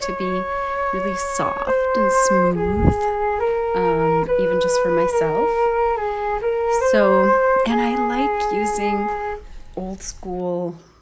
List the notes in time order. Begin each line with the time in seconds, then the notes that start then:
0.00 C#5
1.67 C5
2.55 G#4
3.39 A#4
4.27 B4
5.12 A#4
5.96 G#4
6.41 A#4
6.81 C5
7.69 G#4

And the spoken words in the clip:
to be really soft and smooth, um, even just for myself. So, and I like using old school